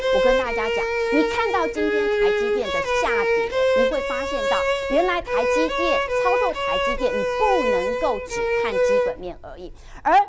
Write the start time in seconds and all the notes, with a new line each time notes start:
0.00 C5
0.44 A#4
1.74 G#4
2.64 C#5
2.84 B4
3.05 A#4
3.51 C5
3.91 C#5
5.25 B4
5.68 C#5
6.08 B4
6.54 C#5
6.97 B4
8.29 A#4
8.72 B4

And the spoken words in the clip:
我跟大家讲，你看到今天台积电的下跌，你会发现到原来台积电操作台积电，你不能够只看基本面而已，而